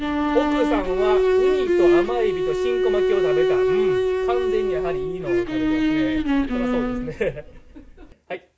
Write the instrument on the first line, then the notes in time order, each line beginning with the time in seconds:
viola
0.00 D4
0.85 F#4
1.66 F4
2.05 F#4
5.25 F4
5.47 D#4
6.25 C#4
6.49 B3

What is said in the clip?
奥さんはウニと甘エビと新小巻きを食べた。うん。完全にやはりいいのを食べてますね。そりゃそうですね。はい。